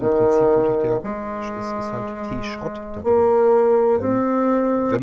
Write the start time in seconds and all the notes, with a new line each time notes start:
0.00 D#3
1.03 G#3
3.03 A#3
4.00 C4